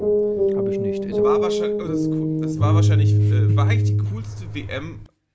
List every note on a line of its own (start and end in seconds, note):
0.00 0.36 G#3
0.36 1.10 G3
1.11 1.84 G#3
1.84 2.58 D#3
2.58 4.06 G#2